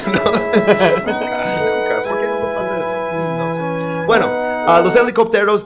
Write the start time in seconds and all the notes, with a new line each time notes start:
0.00 C#4 E4 G#4 E5
1.03 B3 D#4 B4 F#5
1.57 A3
2.04 G#3 E4 G#5
2.58 F#3
3.08 E3
3.58 C#4
4.07 B3 D#4 F#5
4.61 A4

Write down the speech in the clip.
no. nunca, nunca. ¿Por qué nunca pasa eso? Mm, no sé. Bueno, ah, los helicópteros